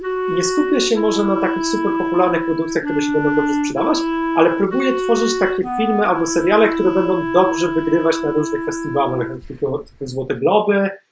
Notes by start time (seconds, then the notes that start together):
0.00 F#4
0.92 E4
2.82 D4
3.74 E4
4.68 F#4
5.61 B3
6.11 E4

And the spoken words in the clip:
nie skupia się może na takich super popularnych produkcjach, które się będą dobrze sprzedawać, ale próbuje tworzyć takie filmy albo seriale, które będą dobrze wygrywać na różnych festiwalach, typu, typu Złote Globy